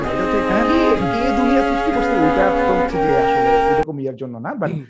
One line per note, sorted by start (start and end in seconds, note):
0.00 2.86 G#4
0.00 0.99 D#5
0.06 0.98 C4
0.06 0.97 D#4
0.97 3.82 C#4
0.97 1.93 C#4
0.97 2.90 F5
1.94 2.89 B3
2.89 3.83 A#3
2.89 3.83 A#4
2.89 3.83 G5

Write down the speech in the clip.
না ওইটা হচ্ছে হ্যাঁ? কে কে দুনিয়া সৃষ্টি করছে ওইটা তো হচ্ছে যে আসলে ওই রকম ইয়ার জন্য না বাট